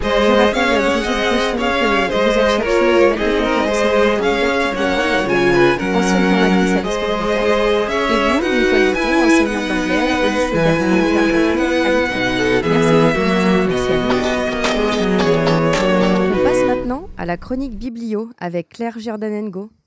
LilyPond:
<<
  \new Staff \with { instrumentName = "violin" } { \time 4/4 \tempo 4 = 114 dis''4 f''8 fis''4. f''4 | dis''4 cis''4 dis''2 | f''4 fis''4 gis''4 fis''4~ | fis''4 dis''2 e''4 |
fis''4 gis''4 fis''2 | gis''2 fis''2 | e''2 dis''2~ | dis''4 cis''2 b'4 | }
  \new Staff \with { instrumentName = "violin" } { \time 4/4 c''4 cis''4 dis''4 cis''4 | c''4 ais'4 gis'8 ais'8 c''4 | cis''2~ cis''8 b'8 ais'4~ | ais'4 c''2 cis''4 |
b'1~ | b'2.~ b'8 a'8 | gis'4 fis'2. | gis'2 fis'2 | }
  \new Staff \with { instrumentName = "viola" } { \time 4/4 gis'1~ | gis'4 f'4 dis'4 gis'4~ | gis'4 cis'8 dis'8 f'4 cis'4~ | cis'4 gis'2. |
fis'4 e'4 dis'2 | e'2. dis'4 | b4 ais4 b2~ | b2 ais4 dis'4 | }
  \new Staff \with { instrumentName = "cello" } { \time 4/4 gis4 cis'4 c'4 cis'4 | gis4 ais4 c'4 gis4 | cis'4 ais4 cis4 fis4~ | fis4 gis2 cis'4 |
dis'4 e'4 b2 | e8 fis8 gis8 a8 b4 b,4 | e4 fis4 b,4 b8 ais8 | gis8 fis8 e4 fis4 b,4 | }
>>